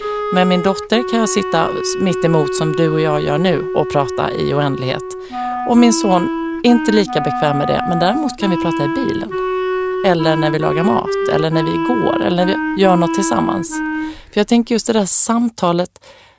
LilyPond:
\new Staff \with { instrumentName = "clarinet" } { \time 4/4 \tempo 4 = 136 gis'2 fis'2~ | fis'1~ | fis'1 | b4 e'2 dis'4 |
b2. e'4~ | e'4 fis'2 e'4 | fis'4 g'4 e'2 | dis'4 e'2 dis'4 | }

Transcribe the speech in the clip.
Med min dotter kan jag sitta mitt emot som du och jag gör nu och prata i oändlighet. Och min son inte lika bekväm med det, men däremot kan vi prata i bilen. Eller när vi lagar mat, eller när vi går, eller när vi gör något tillsammans. För jag tänker just det där samtalet